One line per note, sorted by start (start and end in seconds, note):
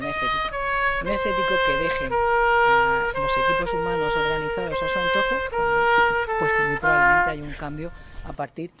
0.00 0.51 D#5
0.51 1.04 C#5
1.05 2.10 C5
2.10 3.14 A#4
3.14 3.65 C5
3.65 4.70 A#4
4.70 5.49 C5
5.51 6.27 A#4
6.27 6.79 A4
6.82 7.34 F4